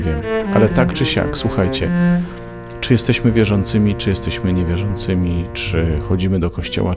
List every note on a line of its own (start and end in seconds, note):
0.01 0.23 A#3
0.23 0.44 A3
0.44 0.67 G3
0.68 0.91 F3
0.92 1.15 D#3
1.16 1.37 D3
1.37 1.79 C3
1.79 2.24 F3
2.25 6.80 A#2